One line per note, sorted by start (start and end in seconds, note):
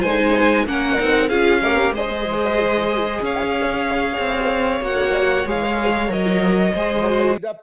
0.00 0.66 G#3
0.00 0.66 D#4
0.00 0.64 C5
0.00 0.65 G#5
0.66 0.98 A#3
0.66 0.98 C#4
0.66 1.29 A#4
0.66 1.28 F#5
0.99 1.30 C4
0.99 1.30 D#4
1.28 1.91 C#4
1.28 1.62 F4
1.28 1.61 G#4
1.28 1.92 F5
1.62 1.95 G4
1.62 1.93 A#4
1.91 3.18 G#3
1.91 4.81 G#4
1.91 3.21 C5
1.91 3.24 D#5
3.21 4.17 C#4
3.21 6.74 C#5
3.21 4.84 F5
4.18 4.81 C4
4.81 5.44 A#3
4.81 5.45 F#4
4.81 5.47 F#5
5.46 6.08 G#3
5.46 6.08 G#4
5.46 6.12 F5
6.08 6.72 F#3
6.08 6.72 A#4
6.08 7.38 D#5
6.74 7.38 G#3
6.74 7.05 G#4
6.74 7.37 C5
7.05 7.37 F#4